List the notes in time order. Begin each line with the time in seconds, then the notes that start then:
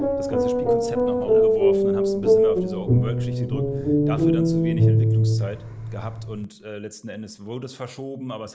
0.00 C#4
0.32 B3
0.65 A#3
0.94 B3
1.27 A3
1.58 G3
2.24 A3
2.54 F#3
2.88 B2
3.52 C#3
3.84 D3
4.18 E3
4.77 A2